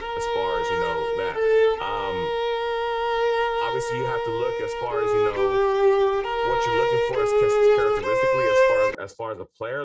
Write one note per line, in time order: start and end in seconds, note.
0.00 1.34 A#4
1.34 1.77 A4
1.77 4.89 A#4
4.89 5.34 G#4
5.36 6.23 G4
6.23 7.13 A#4
7.14 8.03 G#4
8.03 8.92 C5